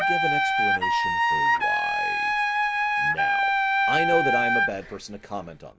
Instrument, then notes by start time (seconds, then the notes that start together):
trumpet
0.00 G5
0.80 A#5
1.60 G#5
3.16 G5